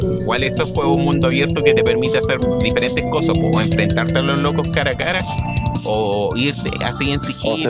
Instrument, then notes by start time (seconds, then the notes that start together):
tuba
0.00 F#3
0.82 E3
1.59 A3
2.39 B3
3.17 E3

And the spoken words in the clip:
Igual es un juego mundo abierto que te permite hacer diferentes cosas, o enfrentarte a los locos cara a cara, o irte así en sigilo.